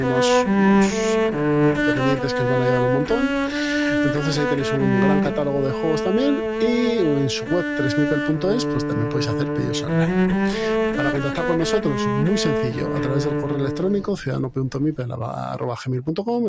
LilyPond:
\new Staff \with { instrumentName = "cello" } { \time 4/4 \tempo 4 = 137 b4 g4 a4 d4 | d'8 c'8 b2 cis'4 | d'4. cis'8 b8 a8 g4 | a1~ |
a4 d'2 d4~ | d2~ d8 e8 fis8 g8 | a4 d'8 cis'8 b8 a8 gis4 | a4 d2. | }